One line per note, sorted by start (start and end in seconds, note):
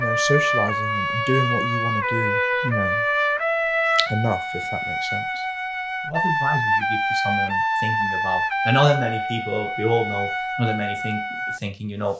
0.00 0.68 D5
0.68 2.01 C#5
2.01 2.70 B4
2.70 3.38 D5
3.39 4.06 E5
4.06 6.11 F#5
6.14 6.81 A5
6.81 7.49 G5
7.49 8.50 A5
8.50 8.85 G5
8.88 11.58 F#5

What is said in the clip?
know, socializing and, and doing what you want to do, you know, enough, if that makes sense. What advice would you give to someone thinking about? And not that many people, we all know, not that many think thinking, you know,